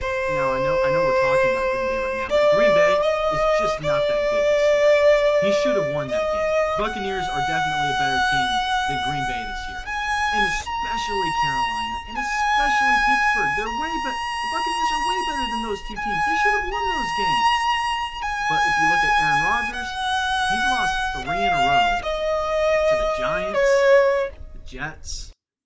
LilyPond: \new Staff \with { instrumentName = "violin" } { \time 4/4 \tempo 4 = 79 c''2. d''4 | dis''4 d''2. | dis''4 fis''2.~ | fis''4 gis''4 ais''2 |
gis''2 ais''2~ | ais''4 gis''4 ais''2 | gis''2 fis''2 | f''4 dis''2 cis''4 | }